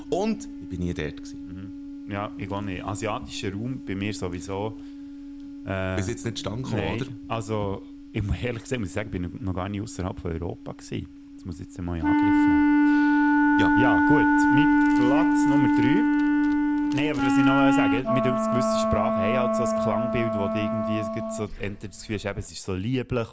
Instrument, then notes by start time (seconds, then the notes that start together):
clarinet
0.00 C#4
12.01 D4
17.14 C#4
18.04 A3